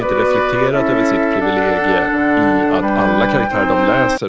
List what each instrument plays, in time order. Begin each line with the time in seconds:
0.00 bassoon B3, clarinet F#4, oboe B4, flute D5
0.70 bassoon C#4, clarinet E4, oboe A4, flute E5
1.39 bassoon D4, clarinet D4, flute F#5
2.12 bassoon D3
2.80 bassoon G3, oboe B4, flute G5
3.49 bassoon C4, clarinet D#4, oboe C5